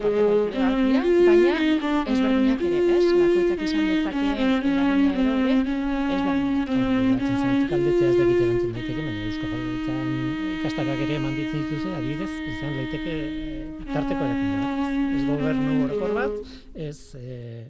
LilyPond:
\new Staff \with { instrumentName = "viola" } { \time 4/4 \tempo 4 = 117 gis4 c'4 f'4 dis'8 d'8 | c'4 f'2 dis'4 | cis'8 c'8 cis'4 c'4 cis'4~ | cis'4 c'4 cis'4 f'4~ |
f'4 dis'2.~ | dis'1~ | dis'2. cis'4~ | cis'2 c'4 gis4 | }